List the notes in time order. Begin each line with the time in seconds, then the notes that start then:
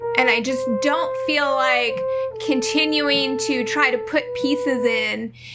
0.00 A#4
0.46 C5
1.38 D5
1.86 C5
2.31 A4
4.16 B4